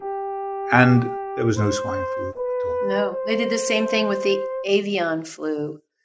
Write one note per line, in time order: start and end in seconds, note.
0.00 1.55 G4
1.55 2.33 C5
2.36 3.12 B4
3.12 4.68 C5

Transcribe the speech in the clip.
And there was no swine flu at all. No, they did the same thing with the avian flu